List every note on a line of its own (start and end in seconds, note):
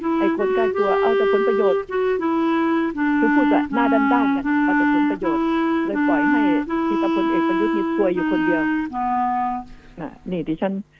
0.00 0.37 E4
0.37 0.73 F#4
0.73 1.84 G4
1.88 2.18 F#4
2.18 2.92 E4
2.94 3.68 D4
3.68 4.42 C#4
4.42 5.16 D4
5.21 5.91 E4
5.91 6.65 D4
6.66 8.13 E4
8.13 8.87 D#4
8.90 9.64 B3